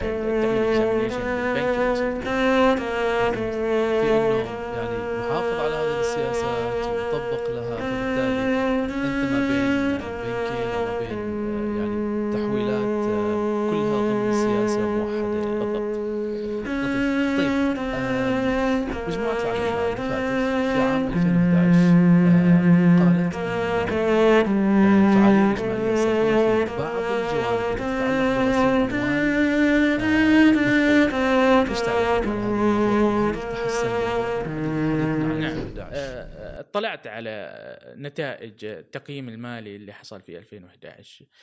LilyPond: \new Staff \with { instrumentName = "cello" } { \time 4/4 \tempo 4 = 54 a4 b4 c'8 ais8 a4 | ais2. c'4 | cis'4 ais4 gis2~ | gis2. cis'4 |
c'4 ais4 c'4 f4~ | f4 ais8 a8 g4 a4 | ais4 c'4 d'4 dis'8 d'8 | c'8 ais8 gis4 ais4 dis4 | }